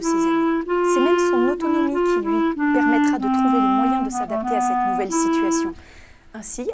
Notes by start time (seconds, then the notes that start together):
0.00 E4
0.65 F4
1.57 E4
1.91 F4
2.22 E4
2.55 D4
3.18 C4
4.09 B3
4.27 A3
4.42 B3
5.08 E4